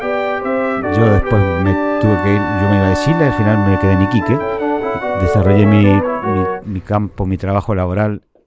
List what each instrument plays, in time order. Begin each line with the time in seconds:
0.00 tuba B3, trombone G4, horn D5, trumpet G5
0.40 tuba C4, horn C5, trumpet E5
0.81 tuba D4, trombone F#4, horn A4, trumpet D5
1.03 tuba C4
1.22 tuba B3, trombone G4, horn B4, trumpet G5
1.43 tuba G3
1.63 tuba D4, horn D5, trumpet A5
2.04 trombone F#4
4.19 trombone E4, horn A4
4.39 tuba C#4, trumpet G5
4.58 tuba D4, trombone D4, trumpet F#5
4.81 tuba C#4, trombone E4
5.00 tuba B3, trombone F#4, horn D5
5.22 tuba A3
5.41 tuba G#3, trombone B3, trumpet E5
5.59 tuba A#3, trombone C#4, horn C#5
5.81 tuba B3, trombone D4, horn B4, trumpet D5
6.02 trombone E4, trumpet C#5
6.22 tuba F#3, trombone F#4, horn A#4